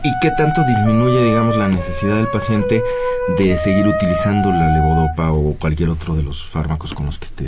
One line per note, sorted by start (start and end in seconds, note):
0.00 0.85 F#5
0.85 1.70 D5
1.75 2.59 C#5
2.59 3.44 B4
3.46 4.29 D#5
4.29 5.15 F#5